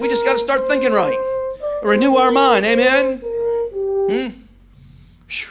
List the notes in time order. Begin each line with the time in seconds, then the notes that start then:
0.00 A#4
0.54 C5
1.60 D5
1.85 C5
2.11 A#4
2.65 C5
3.21 A#4
3.71 G4